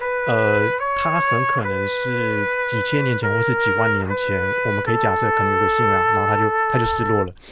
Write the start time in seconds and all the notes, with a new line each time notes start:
0.00 B4
0.79 C#5
1.63 B4
3.22 A#4
4.09 B4
4.86 A4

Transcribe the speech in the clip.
呃。它很可能是几千年前，或是几万年前，我们可以假设可能有个信仰，然后它就它就失落了。